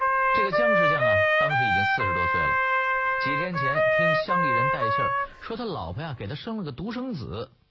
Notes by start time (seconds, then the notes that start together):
0.00 C5
0.51 D5
0.98 D#5
1.49 G5
1.99 C5
3.53 C#5
3.74 D#5
4.28 C5
4.79 C#5